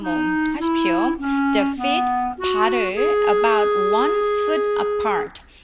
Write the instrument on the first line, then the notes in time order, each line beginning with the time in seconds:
clarinet
0.00 D#4
0.57 E4
1.18 C#4
1.75 B3
2.37 F#4
2.93 G#4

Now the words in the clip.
뭐 하십시오. The feet 발을 about one foot apart.